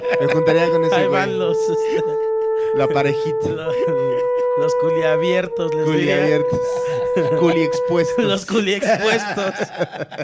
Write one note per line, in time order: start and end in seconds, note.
0.00 1.20 B4
1.22 3.62 A4
3.62 5.42 B4
5.43 6.03 A#4
6.03 8.43 B4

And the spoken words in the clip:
Me juntaría con ese Ahí güey. van los, este, La parejita. los, los culiabiertos, les Culi diría. abiertos. Culi expuestos. Los culi expuestos.